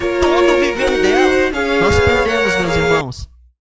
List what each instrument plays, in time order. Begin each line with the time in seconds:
0.00 cello A#3, viola F4, violin A#4 C#5
0.76 cello D#4, viola F#4, violin F#5
1.14 violin C5
1.51 cello C#4, viola G#4, violin C#5 F5
1.92 cello B3
2.27 cello A#3, viola A#4, violin F#5
2.66 viola G#4, violin F5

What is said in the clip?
todo o viver dela. Nós perdemos, meus irmãos,